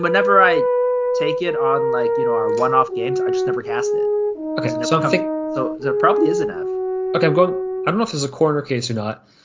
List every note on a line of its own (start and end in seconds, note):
0.00 1.44 B4
1.44 2.88 A#4
2.88 3.60 F#4
3.63 4.35 G#4
4.35 5.79 D#4
5.79 6.52 G#4
6.52 7.96 F#4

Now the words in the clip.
whenever I take it on like you know our one-off games, I just never cast it. Okay, it so I'm think, So there probably is an F. Okay, I'm going. I don't know if this is a corner case or not,